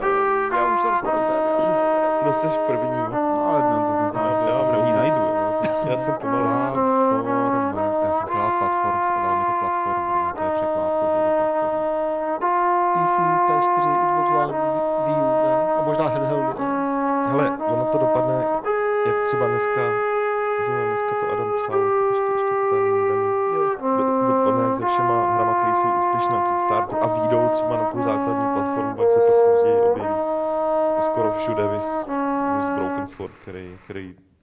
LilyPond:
\new Staff \with { instrumentName = "trombone" } { \time 4/4 \tempo 4 = 58 g'8 f'8 dis'2 d'4 | dis'2 cis'8 c'8 cis'8 dis'8 | f'2 dis'2 | f'2 dis'2 |
cis'4 dis'4 gis'2~ | gis'4 g'2 c'4 | f'2 dis'4 cis'4 | ais4 dis'2 cis'4 | }